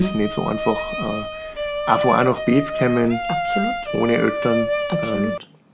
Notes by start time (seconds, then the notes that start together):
0.01 D#5
1.55 D5
2.34 D#5
3.09 F5
3.85 D5